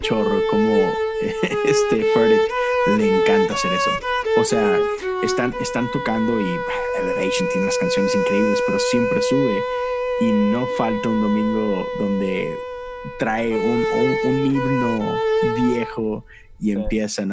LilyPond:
\new Staff \with { instrumentName = "violin" } { \time 4/4 \tempo 4 = 120 a'2. gis'4 | a'4 b'4 a'4 cis''4 | b'8 a'8 gis'4 fis'4 b'4~ | b'1~ |
b'1~ | b'1~ | b'2. a'4~ | a'4 b'4 a'2 | }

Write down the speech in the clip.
chorro como este Furtick le encanta hacer eso. O sea, sí. están, están tocando y Elevation tiene unas canciones increíbles, pero siempre sube y no falta un domingo donde trae un, un, un himno viejo y sí. empiezan